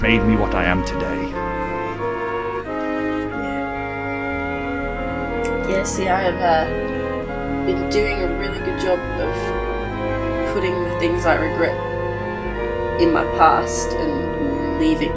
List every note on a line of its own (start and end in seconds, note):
0.00 0.64 A#3
0.00 1.32 C#4
0.00 0.67 F4
0.00 1.28 A#4
0.64 1.29 F#3
0.64 1.31 A#4
1.29 1.95 F3
1.29 2.63 F4
1.29 1.96 A4
1.29 1.96 C5
1.96 2.65 A#3
1.96 2.62 A#4
1.96 2.62 C#5
2.63 3.29 C4
2.63 3.29 D#4
2.63 5.28 G#4
2.63 3.30 D#5
3.29 3.95 C#4
3.29 6.61 C#4
3.29 5.93 F5
3.96 4.60 C#3
4.60 4.93 C#4
4.94 5.27 C4
5.27 5.60 A#3
5.27 6.60 A#4
5.62 5.91 G#3
5.91 6.57 F#3
5.91 7.25 D#5
6.60 7.24 G#3
6.60 7.23 C4
6.60 9.21 G#4
7.23 8.56 C#3
7.23 8.55 C#4
7.23 8.58 F5
8.58 8.90 C#4
8.58 9.89 F4
8.58 9.21 G#5
8.90 9.21 C4
9.21 9.87 A#3
9.21 9.87 C#5
9.21 10.20 G5
9.89 10.55 C4
9.89 10.53 E4
9.89 12.54 C5
10.22 10.38 G#5
10.38 10.55 G5
10.53 12.53 F3
10.53 15.15 F4
10.53 12.53 A5
12.53 15.16 A#3
12.53 15.16 D5
12.53 15.16 A#5